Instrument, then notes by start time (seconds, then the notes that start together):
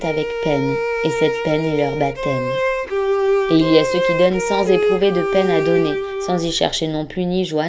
violin
0.00 A#4
2.15 C5
2.89 G4
3.59 C5
4.32 A#4
4.66 G#4
5.03 G4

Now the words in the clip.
avec peine, et cette peine est leur baptême. Et il y a ceux qui donnent sans éprouver de peine à donner, sans y chercher non plus ni joie